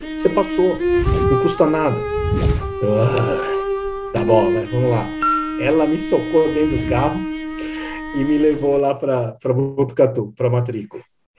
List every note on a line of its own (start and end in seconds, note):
0.02 0.79 D#4
0.79 1.03 F4
1.03 1.54 G4
1.54 2.58 G#4
2.59 4.14 G4
4.14 4.65 F4
4.65 8.78 D#4